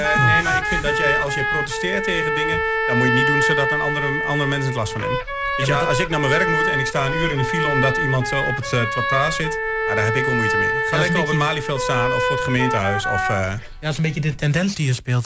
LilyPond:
\new Staff \with { instrumentName = "oboe" } { \time 4/4 \tempo 4 = 143 gis'4 fis'8 gis'8 a'4 gis'4 | a'1~ | a'1 | b'8 cis''4 b'4 a'4.~ |
a'8 b'4 a'2 gis'8~ | gis'8 cis''2 a'4.~ | a'1 | b'2 a'8 g'8 fis'4 | }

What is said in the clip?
uh, nee, maar ik vind dat jij, als je protesteert tegen dingen, dan moet je niet doen zodat een andere, andere mensen het last van hebben. Weet ja, je, dat... als ik naar mijn werk moet en ik sta een uur in de file omdat iemand op het uh, trottoir zit, Ah, daar heb ik wel moeite mee. Ga lekker op het Malieveld staan of voor het gemeentehuis. Of, eh, Ja, dat is een beetje de tendens die je speelt.